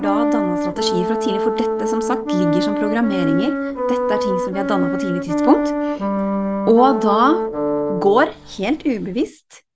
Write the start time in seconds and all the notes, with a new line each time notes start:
0.00 D4
0.75 A3
2.24 D4
2.99 C#4
3.75 B3
4.50 C#4
5.26 D4
5.99 G3
6.74 A3
7.51 D3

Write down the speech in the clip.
da danna strategier fra tidlig, for dette som sagt ligger som programmeringer. Dette er ting som vi har danna på tidlig tidspunkt. Og da går helt ubevisst